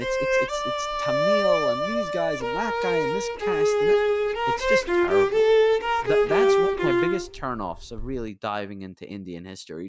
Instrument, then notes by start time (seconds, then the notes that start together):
violin
0.00 C5
0.48 D5
2.40 A#4
3.40 G#4
4.34 A#4
4.59 C5
4.87 F4
5.09 G4
5.32 A4
5.80 A#4
6.05 G#4
6.29 G4
6.78 F4